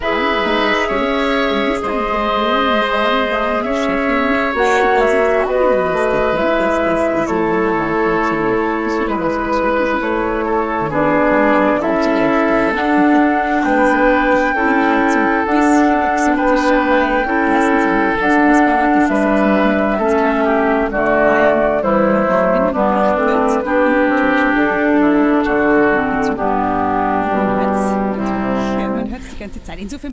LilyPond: <<
  \new Staff \with { instrumentName = "flute" } { \time 4/4 \tempo 4 = 66 e''2 dis''2 | e''4 fis''8 e''8 dis''4 e''4 | cis''2 b'4 cis''4 | d''4 e''4 fis''4 g''4~ |
g''4 fis''4 g''2 | fis''4 e''2 d''4 | c''4 b'2 a'4~ | a'4 g'2 e'4 | }
  \new Staff \with { instrumentName = "oboe" } { \time 4/4 b'4 cis''4 c''2 | cis''2 b'2 | a'2 b'4. a'8 | gis'4 a'2 b'4 |
a'2 b'4 a'4~ | a'4 b'4 a'8 g'8 fis'4 | e'4 d'4 g'4. e'8 | fis'4 d'2 c'4 | }
  \new Staff \with { instrumentName = "clarinet" } { \time 4/4 gis'1~ | gis'4 fis'2 e'4~ | e'1 | d'4 e'4 d'2 |
e'4 d'2 e'4 | d'2 cis'4 a4 | g8 a8 b8 c'8 d'2~ | d'8 c'8 b4 g2 | }
  \new Staff \with { instrumentName = "bassoon" } { \time 4/4 e'8 dis'8 cis'4 gis2 | cis'4 ais4 b8 a8 gis4 | a2 gis4 a4 | b4 cis'4 d'4 b4 |
cis'4 d'4 b4 cis'4 | d'4 g4 a4 d4 | e8 fis8 g8 a8 b8 c'8 d'4 | d4 g,4 b,4 c4 | }
>>